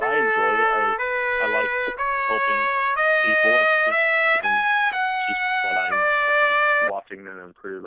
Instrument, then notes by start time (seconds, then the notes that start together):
trumpet
0.00 A4
0.98 B4
1.97 C#5
2.96 D#5
3.91 E5
4.43 G#5
4.92 F#5
5.91 D5